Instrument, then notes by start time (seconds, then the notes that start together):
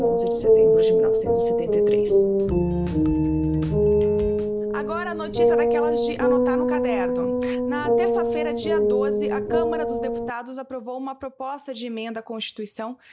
tuba
0.00 A#3
0.42 A3
1.25 A#3
1.66 G#3
2.08 G3
2.50 F3
2.91 D#3
3.70 G#3
5.35 A#3
6.19 B3
7.85 A#3
8.63 G#3
9.50 A#3